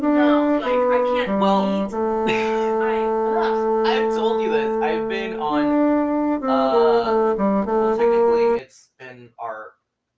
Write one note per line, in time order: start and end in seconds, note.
0.00 0.62 D4
0.62 1.25 B3
1.26 1.88 G3
1.91 5.48 A3
5.48 6.40 D4
6.40 6.70 C4
6.70 7.01 A#3
7.03 7.35 A3
7.37 7.65 G3
7.65 7.96 A3
7.96 8.59 A#3